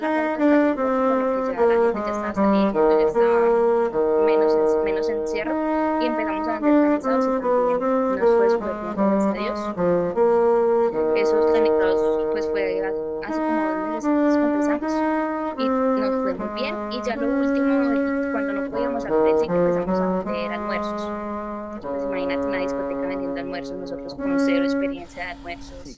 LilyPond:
\new Staff \with { instrumentName = "bassoon" } { \time 4/4 \tempo 4 = 77 dis'8 d'8 c'4 ais8 gis8 g8 dis8 | ais4 dis2 dis'4~ | dis'8 d'8 c'8 b8 c'8 ais8 gis8 g8 | gis8 f8 ais4 dis2~ |
dis4 dis'4 d'4 dis'4 | c'4 gis4 cis'2 | cis8 dis8 f8 fis8 gis2 | cis2. cis'4 | }